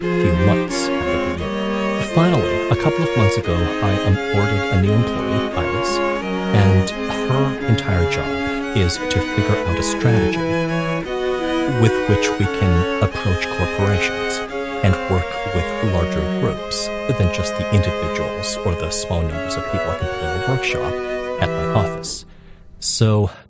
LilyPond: <<
  \new Staff \with { instrumentName = "violin" } { \time 4/4 \tempo 4 = 87 c''4 cis''4 dis''2 | cis''4 dis''4 f''4 dis''4 | cis''4 dis''2 f''4~ | f''8 fis''4. gis''2 |
fis''2. gis''4 | fis''4 f''2 dis''4~ | dis''1 | e''4 fis''4 dis''4 e''4 | }
  \new Staff \with { instrumentName = "violin" } { \time 4/4 gis'8 g'8 f'4 cis''4 c''4 | ais'4 gis'2~ gis'8 fis'8 | f'4 ais'4 gis'2~ | gis'4 b'4. a'8 b'8 cis''8 |
dis''4 b'4 cis''4 dis''4~ | dis''4 cis''2. | c''1 | cis''2 b'2 | }
  \new Staff \with { instrumentName = "viola" } { \time 4/4 f'8 dis'8 cis'8 c'8 ais4 f'4~ | f'4 dis'4 cis'4 c'4 | cis'2 c'4 cis'4~ | cis'4 dis'4 e'2 |
fis'8 e'8 fis'8 gis'8 a'4 gis'4~ | gis'2 ais'2 | gis'1~ | gis'4 fis'2 g'4 | }
  \new Staff \with { instrumentName = "cello" } { \time 4/4 f4 ais8 gis8 g4 a4 | ais4 c'4 cis'4 gis4 | ais8 gis8 fis4 gis4 cis4 | cis'4 b8 a8 gis8 fis8 e4 |
b4 dis'4 cis'4 c'4~ | c'4 cis'8 c'8 ais8 gis8 fis4 | gis1 | cis'8 b8 ais4 b4 e4 | }
>>